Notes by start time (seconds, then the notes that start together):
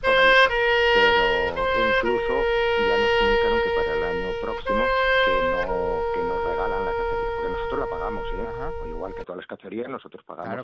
0.03 C5
0.49 A#4
1.55 C5
2.03 A#4
4.65 C5
5.67 A#4